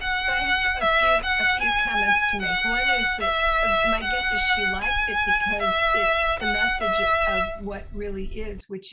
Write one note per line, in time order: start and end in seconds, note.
0.00 0.80 F#5
0.80 1.20 E5
1.23 1.59 F#5
1.59 2.39 G#5
2.39 3.19 F#5
3.20 4.00 E5
4.01 4.81 F#5
4.81 5.59 G#5
5.59 6.39 E5
6.40 6.80 F#5
6.80 7.60 E5